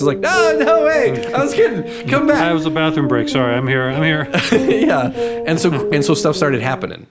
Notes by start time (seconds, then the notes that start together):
0.00 G3
0.32 A3
0.92 A#3
2.15 D#4
3.02 D4
3.29 C4
3.92 C#4
4.54 C4
5.14 A#3
5.73 G#3
6.32 F#3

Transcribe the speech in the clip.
is like, "No, no way! I was kidding. Come back." I was a bathroom break. Sorry, I'm here. I'm here. yeah, and so and so stuff started happening.